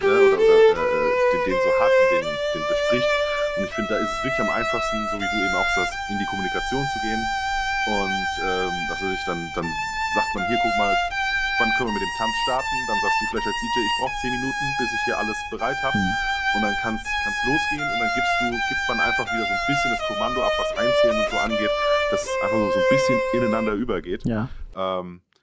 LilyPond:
\new Staff \with { instrumentName = "violin" } { \time 4/4 \tempo 4 = 81 g'8 a'8 b'4 c''4 d''4~ | d''4 e''2 f''4 | g''1~ | g''4 a''4 f''4 g''4 |
ais''4 a''4 ais''4 gis''4~ | gis''4 g''2 gis''4 | f''4 g''4 f''4 dis''4 | d''8 dis''16 f''16 d''4 c''2 | }